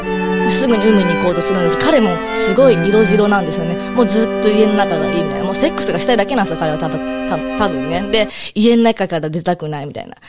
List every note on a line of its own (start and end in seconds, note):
0.00 0.64 F#3
0.00 1.31 D4
0.00 0.67 A4
0.00 0.66 A5
0.64 1.28 G3
0.64 1.30 B4
0.64 1.30 G5
1.30 1.61 C4
1.30 3.23 C4
1.30 1.94 G4
1.30 2.25 E5
1.61 1.93 B3
1.95 2.58 A3
1.95 2.56 A4
2.25 2.57 F5
2.56 2.89 E3
2.56 8.30 G4
2.56 3.22 G5
2.89 3.21 F3
3.22 6.39 G3
3.22 6.39 B3
3.22 6.41 D5
6.39 8.30 C4
6.39 8.30 D#5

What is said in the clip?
すぐに海に行こうとするんです。彼もすごい色白なんですよね。もうずっと家の中がいいみたいな。もうセックスがしたいだけなんですよ、彼は多分、多多分ね。で、家の中から出たくないみたいな。